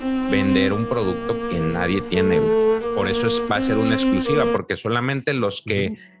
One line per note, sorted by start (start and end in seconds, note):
0.00 0.71 C4
0.71 2.12 A#3
2.12 2.81 A3
2.81 3.51 A#3
3.54 4.24 C4
4.24 4.58 A#3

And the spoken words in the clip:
vender un producto que nadie tiene. Por eso es, va a ser una exclusiva, porque solamente los que